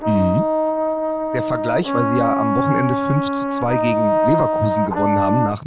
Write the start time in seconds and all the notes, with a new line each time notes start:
0.00 D#4
1.84 C#4
3.67 D#4
4.94 D4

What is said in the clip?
mhm. Der Vergleich, weil sie ja am Wochenende 5 zu 2 gegen Leverkusen gewonnen haben, nach